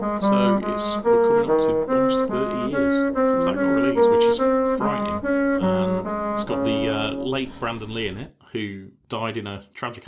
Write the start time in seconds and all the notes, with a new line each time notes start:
0.00 G#3
0.20 G3
0.60 G#3
1.03 A#3
1.46 D#3
1.86 C4
2.28 G#3
2.70 C#4
3.14 C4
3.53 C#4
3.94 A#3
4.37 C4
4.79 G#3
5.22 C#4
5.60 F#3
6.03 G#3
6.46 C#3